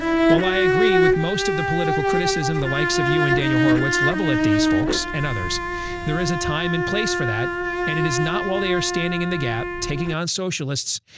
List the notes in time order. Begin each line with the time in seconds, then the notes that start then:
0.00 E4
0.40 F#4
1.13 G4
2.64 F4
3.40 D#4
3.78 F4
4.12 D#4
4.93 F4